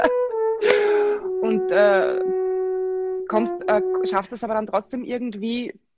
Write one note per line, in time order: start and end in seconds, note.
0.00 0.29 B4
0.29 0.58 A4
0.58 1.18 G#4
1.21 3.30 F#4
3.30 3.60 F4
3.61 4.21 F#4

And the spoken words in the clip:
und äh, kommst, äh, schaffst es aber dann trotzdem irgendwie